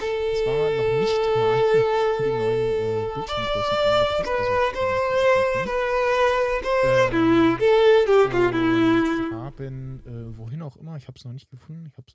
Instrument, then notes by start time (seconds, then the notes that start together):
violin
0.00 A4
3.28 D5
4.25 B4
4.74 C5
5.66 B4
6.63 C5
7.11 E4
7.59 A4
8.06 G4
8.32 F4
8.52 E4